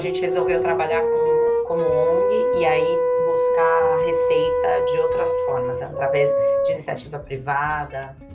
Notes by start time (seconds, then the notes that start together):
0.00 F#4
0.84 A#4
1.66 B4
5.92 C#5